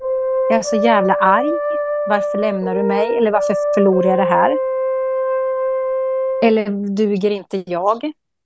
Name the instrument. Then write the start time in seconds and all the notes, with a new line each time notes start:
horn
0.00 C5
0.64 D5
2.62 A#4
3.31 D5
3.92 C5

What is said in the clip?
Jag är så jävla arg. Varför lämnar du mig? Eller varför förlorar jag det här? Eller duger inte jag?